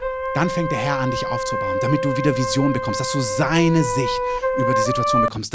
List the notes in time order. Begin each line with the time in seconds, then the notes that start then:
0.00 C5
3.52 B4
4.41 C5
4.84 D5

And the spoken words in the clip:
dann fängt der Herr an, dich aufzubauen, damit du wieder Vision bekommst, dass du seine Sicht über die Situation bekommst.